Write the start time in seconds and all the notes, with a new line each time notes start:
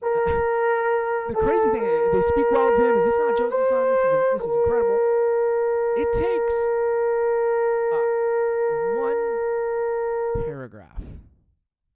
0.02 A#4
1.34 A4
1.78 A#4
3.51 C5
4.40 A#4